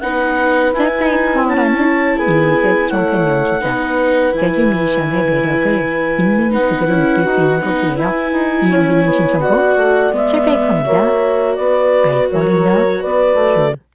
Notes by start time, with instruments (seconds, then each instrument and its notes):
0.00 bassoon B3, viola D#4, horn B4, clarinet F#5
0.72 bassoon E4, viola E4, clarinet G#5
1.09 bassoon D#4
1.43 bassoon C#4, horn C#5, clarinet A5
2.16 bassoon B3, horn G#4, clarinet G#5
2.89 bassoon A3, horn C#5, clarinet F#5
3.60 bassoon B3, viola D#4, horn B4
4.32 bassoon E3, viola E4, clarinet G#5
6.50 bassoon B3, viola D#4, clarinet F#5
6.86 bassoon C#4, viola E4
7.22 bassoon D#4, viola F#4
7.60 bassoon B3, viola D#4
7.95 viola E4, bassoon E4, clarinet G#5
8.32 bassoon D#4
8.69 bassoon C#4, horn C#5
9.04 bassoon B3
9.39 viola F#4, horn D5, clarinet F#5
9.76 bassoon A3
10.12 bassoon G#3, viola B3, clarinet E5
10.83 bassoon A#3, viola F#4, horn C#5
11.55 bassoon B3, horn B4, clarinet D5
12.30 bassoon F#3, horn A#4, clarinet C#5
12.99 bassoon B3, horn B4, clarinet D5
13.34 bassoon A3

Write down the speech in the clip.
챗 베이커라는 이 재즈 트럼펫 연주자, 재즈 뮤지션의 매력을 있는 그대로 느낄 수 있는 곡이에요. 이영빈님 신청곡 챗 베이커입니다. I fall in love too